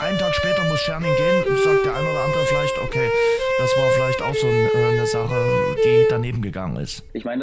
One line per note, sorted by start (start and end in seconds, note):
0.00 0.95 D5
1.02 1.44 C5
1.44 1.92 G4
1.94 2.89 C5
2.91 3.38 A#4
3.38 4.19 C5
4.19 4.31 A#4
4.32 5.27 A4
5.29 5.75 B4
5.75 6.23 A4